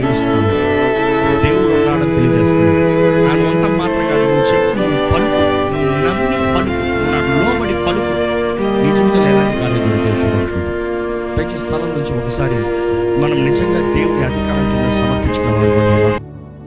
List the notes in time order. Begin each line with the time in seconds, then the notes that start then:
0.00 A2 C#4 A4 E5
0.49 B2 D4
0.94 C#3 E4
1.42 D3
1.90 E3 G#4 B4
3.80 A3 A4 C5
4.29 B3
4.75 D4 G4 D5
5.71 C4 E5
6.66 A3 F4 F5
7.61 A#3 D5
8.57 G3 G4 D#5
9.51 A3 C4 F4
10.48 A#3 D5
12.37 F4 A#4
13.35 G#3
14.27 G3 D#4 D#5
15.25 G#3 G#4 C5